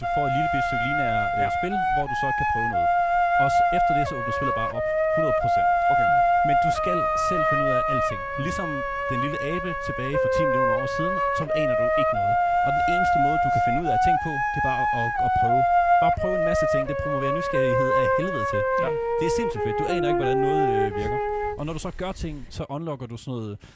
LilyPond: \new Staff \with { instrumentName = "flute" } { \time 4/4 \tempo 4 = 89 f''2~ f''8 fis''8 gis''4 | f''2 cis''4 dis''4 | f''2 dis''2 | cis''2. c''4 |
cis''4 dis''4 f''2~ | f''8 fis''8 gis''4. fis''8 f''4 | dis''4 cis''4 c''4 cis''8 c''8 | ais'4 gis'8 f'8 g'4 gis'4 | }